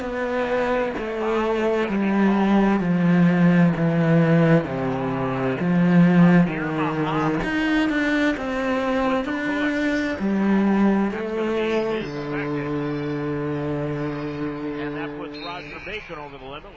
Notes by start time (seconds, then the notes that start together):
0.00 B3
0.97 A3
1.88 G3
2.80 F3
3.76 E3
4.64 C3
5.60 F3
6.47 D#3
7.43 D#4
7.89 D4
8.36 C4
9.24 D4
10.19 G3
11.11 A3
12.00 D3